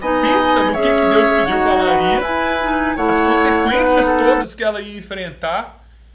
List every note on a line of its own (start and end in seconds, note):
0.00 0.74 B3
0.00 0.74 D#4
0.00 0.72 D#5
0.00 0.74 G#5
0.72 1.46 C#4
0.72 1.48 G#4
0.72 1.83 C#5
0.72 1.45 E5
1.45 2.20 D#4
1.45 2.22 F#4
1.45 2.19 F#5
1.86 2.96 B4
2.20 2.94 E4
2.20 2.60 E4
2.20 2.96 G#5
2.61 2.96 D#4
2.96 3.68 A3
2.96 3.71 E4
2.96 3.70 C#5
2.96 4.44 F#5
3.68 4.42 B3
3.68 4.44 D#4
3.68 4.06 B4
4.06 4.43 A4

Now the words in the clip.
pensa no que, que Deus pediu para Maria as consequências todas que ela ia enfrentar.